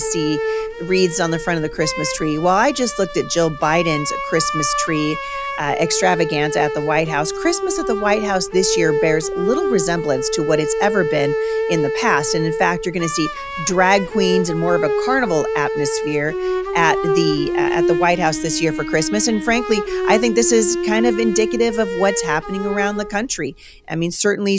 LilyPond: \new Staff \with { instrumentName = "viola" } { \time 4/4 \tempo 4 = 83 a'4 ais'4. c''8 d''4~ | d''4 cis''4 d''8. cis''4 a'16~ | a'4.~ a'16 g'2 a'16~ | a'8. g'4 a'2~ a'16~ |
a'2 d''8 cis''8 b'8 a'8 | gis'4 a'4. fis'8 g'4 | f'4 dis'2 gis'8 fis'8 | f'2 ais'4 gis'4 | }